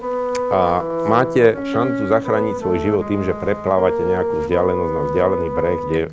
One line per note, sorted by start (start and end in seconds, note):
0.00 0.75 B3
0.75 1.50 E3
1.52 2.23 C#4
2.23 2.60 B3
2.60 2.98 A3
2.99 3.74 G#3
3.75 4.49 A#3
4.49 5.99 B3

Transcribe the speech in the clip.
a máte šancu zachrániť svoj život tým, že preplávate nejakú vzdialenosť na vzdialený breh, kde,